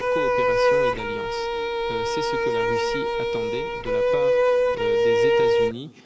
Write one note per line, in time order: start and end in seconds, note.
0.00 0.95 B4
0.97 3.83 A#4
3.85 4.76 B4
4.76 5.71 A#4